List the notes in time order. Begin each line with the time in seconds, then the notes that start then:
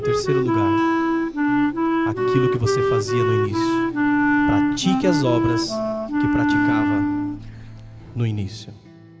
0.00 G#4
0.23 F#4
0.44 E4
1.32 D4
1.72 E4
2.13 F#4
2.63 G4
3.04 F#4
3.49 E4
3.92 D4
4.79 C4
5.00 D4
5.22 E4
5.66 A3
6.08 D4